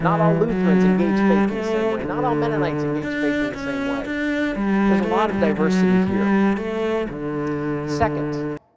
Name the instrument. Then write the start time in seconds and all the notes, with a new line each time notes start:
cello
0.00 E3
0.49 F#3
1.00 G3
1.48 A3
2.03 D3
3.02 D4
3.54 C#4
4.05 D4
4.55 G3
5.03 A3
5.31 G3
5.57 F#3
6.07 G3
6.57 A3
7.09 D3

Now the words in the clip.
Not all Lutherans engage faith in the same way. Not all Mennonites engage faith in the same way. There's a lot of diversity here. Second,